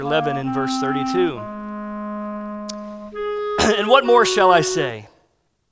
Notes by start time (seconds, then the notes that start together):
0.00 A#3
0.42 C4
1.32 G#3
3.12 G#4
4.01 F#4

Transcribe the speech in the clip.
11 in verse 32. and what more shall I say?